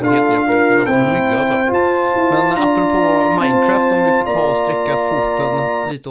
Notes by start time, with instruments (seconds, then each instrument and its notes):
0.00 tuba D4, trombone F4, horn A4, trumpet F5
0.46 horn F4, trombone A#4
0.86 tuba C4, trombone E4, horn C5, trumpet G5
1.66 trombone F4, tuba F4
1.73 trumpet A5
2.14 tuba E4
2.55 tuba D4, horn D5, trumpet A#5
3.39 tuba C4, horn C5, trumpet A5
4.25 tuba A#3, horn D5, trumpet A#5